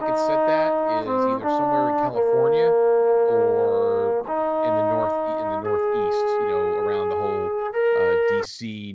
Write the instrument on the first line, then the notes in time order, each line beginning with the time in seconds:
trombone
0.00 D#4
1.05 C4
1.42 D4
2.12 A#3
4.27 D#4
5.63 G#4
7.73 A#4